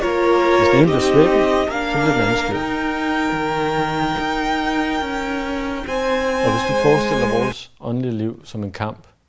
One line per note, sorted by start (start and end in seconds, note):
0.00 0.84 A#3
0.00 0.83 F4
0.00 0.85 A#4
0.00 0.84 C#5
0.84 1.67 C4
0.84 1.68 D#4
0.84 1.67 G4
0.84 1.70 D#5
1.67 2.51 A#3
1.67 2.53 D4
1.67 5.84 A#4
1.67 2.53 F5
2.51 3.32 D#4
2.51 7.52 D#4
2.51 5.86 G5
3.32 4.15 D#3
4.18 5.00 D#4
5.00 5.84 C#4
5.86 6.68 C4
5.86 7.52 C5
5.86 7.52 G#5
6.68 7.51 G#3